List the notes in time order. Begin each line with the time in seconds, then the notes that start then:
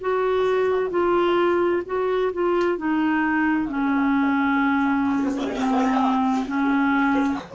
0.00 F#4
0.90 F4
1.85 F#4
2.33 F4
2.77 D#4
3.68 C#4
5.56 C4
6.47 C#4